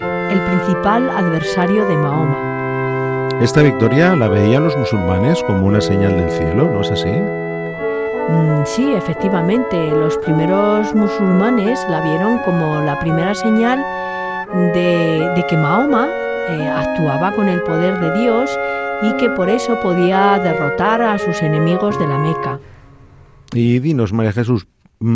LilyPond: <<
  \new Staff \with { instrumentName = "trumpet" } { \time 4/4 \tempo 4 = 85 f''4 d''2 c''4~ | c''4 e''4 fis''2 | e''1~ | e''2~ e''8 fis''4 e''8~ |
e''8 a''4 gis''4 fis''4 a''8~ | a''8 dis''4 f''4 fis''4 gis''8~ | gis''4 fis''8 f''2 fis''8~ | fis''8 f''4 dis''4. cis''4 | }
  \new Staff \with { instrumentName = "horn" } { \time 4/4 c''2 b'4 g'4~ | g'2 c''4 b'4 | gis'2. a'4~ | a'1 |
b'8 cis''2.~ cis''8~ | cis''8 c''4 cis''2 dis''8~ | dis''8 c''4 cis''2~ cis''8~ | cis''2~ cis''8 c''8 gis'4 | }
  \new Staff \with { instrumentName = "trombone" } { \time 4/4 a'2 g'8 f'8 e'4~ | e'2. dis'4 | b2. cis'8 d'8 | e'8 cis'8 d'8 e'8 cis'8 d'4 cis'8~ |
cis'8 fis'4. f'8 fis'4.~ | fis'8 gis'2 ais'4 dis'8~ | dis'8 gis'2. fis'8~ | fis'8 gis'8 ais'4 gis'8. fis'16 f'4 | }
  \new Staff \with { instrumentName = "tuba" } { \time 4/4 f2 g4 c4~ | c4 c'4 a4 b4 | e2. a8 b8 | cis'8 a8 b8 cis'8 a8 d'4 a8 |
gis8 fis4 cis'4 fis4.~ | fis8 gis4 cis'4 ais4 c'8~ | c'8 gis4 cis'4. c'8 ais8~ | ais8 gis8 fis4 gis4 cis4 | }
>>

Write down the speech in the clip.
el principal adversario de Mahoma. Esta victoria la veían los musulmanes como una señal del cielo, ¿no es así? Mm, sí, efectivamente, los primeros musulmanes la vieron como la primera señal de, que Mahoma eh, actuaba con el poder de Dios y que por eso podía derrotar a sus enemigos de la Meca. Y dinos, María Jesús,